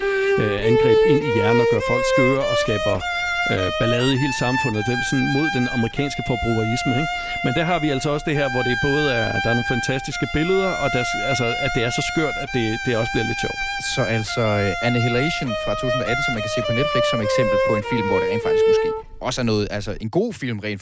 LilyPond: \new Staff \with { instrumentName = "violin" } { \time 4/4 \tempo 4 = 101 g'4 a'4 ais'4 c''4 | d''8 dis''8 f''4 dis''8. ais''16 a''4 | g''2 f''2~ | f''2 g''2~ |
g''4 f''2.~ | f''4 g''2. | f''2 dis''4 f''8 dis''8 | d''4 c''4 ais'4 a'4 | }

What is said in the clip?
øh, angreb ind i hjernen og gør folk skøre og skaber øh, ballade i hele samfundet. Det er sådan mod den amerikanske forbrugerisme. Ikke? Men der har vi altså også det her, hvor det både er, der er nogle fantastiske billeder, og der, altså, at det er så skørt, at det, det også bliver lidt sjovt. Så altså uh, Annihilation fra 2018, som man kan se på Netflix som eksempel på en film, hvor det rent faktisk måske også er noget, altså en god film rent